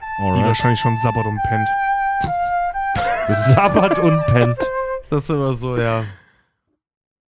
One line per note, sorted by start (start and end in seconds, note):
0.00 1.36 A5
1.36 2.26 G5
2.26 2.72 F5
2.73 2.96 G5
2.96 3.16 F5
3.16 3.62 E5
3.64 4.55 D5
4.56 5.02 C5